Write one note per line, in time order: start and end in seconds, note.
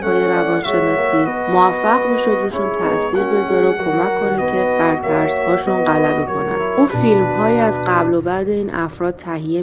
0.00 0.64 A3
0.00 0.62 C#4
0.00 0.32 C#5
0.00 0.63 F#5
0.33 0.65 D5
0.63 0.96 G#3
0.63 2.50 F#4
0.63 1.24 C#5
0.63 1.25 E5
0.96 1.25 A#3
1.24 2.50 B3
1.24 2.49 B4
1.24 2.51 D#5
2.50 2.83 C#4
2.50 2.80 E4
2.50 3.13 G#4
2.50 3.14 C#5
2.80 3.14 B3
2.80 3.11 D#4
3.14 3.46 A#3
3.14 3.78 C#4
3.14 3.44 F#4
3.14 4.38 F#5
3.44 3.76 G#3
3.44 3.75 G#4
3.76 4.39 F#3
3.76 6.58 F#4
3.76 4.37 A#4
4.37 5.01 B3
4.37 5.00 B4
4.37 5.00 D#5
5.00 5.64 A#3
5.00 5.62 C#5
5.00 5.65 E5
5.64 6.27 B3
5.64 6.27 B4
5.64 6.27 D#5
6.27 6.90 F#3
6.27 6.90 A#4
6.27 6.88 C#5
6.58 6.89 E4
6.88 8.18 B2
6.88 8.17 D4
6.88 8.15 F#4
6.88 8.13 B4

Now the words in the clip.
های روانشناسی موفق می شد روشون تأثیر بذاره و کمک کنه که بر ترس هاشون غلبه کنند. او فیلم های از قبل و بعد این افراد تهیه